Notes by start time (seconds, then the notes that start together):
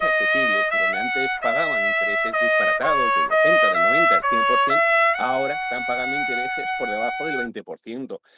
0.00 D#5
0.70 E5
0.93 F#5
1.41 E5
2.32 D#5
2.82 C#5
3.30 D#5
3.74 E5
4.22 C#5
4.69 E5
5.14 F#5